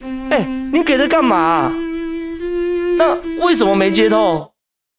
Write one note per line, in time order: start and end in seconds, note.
0.01 0.80 C4
0.80 2.40 E4
2.40 3.20 F4
3.23 4.39 E4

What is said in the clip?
哎，你给他干嘛？那为什么没接通？